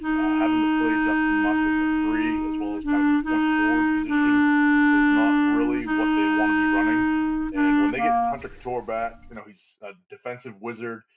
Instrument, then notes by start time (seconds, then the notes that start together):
clarinet
0.00 D#4
2.83 D4
3.23 D#4
4.06 D4
5.83 D#4
7.52 D4
7.95 A#3